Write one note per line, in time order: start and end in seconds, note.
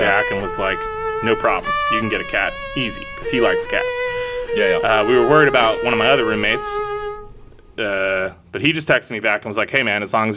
0.00 0.41 B4
0.42 1.63 A4
1.63 2.01 D5
2.01 3.23 C#5
3.24 3.64 A#4
3.64 4.46 B4
4.47 4.87 A#4
4.87 5.68 G#4
5.68 6.48 A#4
6.48 7.29 G#4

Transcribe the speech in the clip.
back and was like, "No problem. You can get a cat easy because he likes cats." Yeah, yeah. Uh, we were worried about one of my other roommates, uh, but he just texted me back and was like, "Hey man, as long as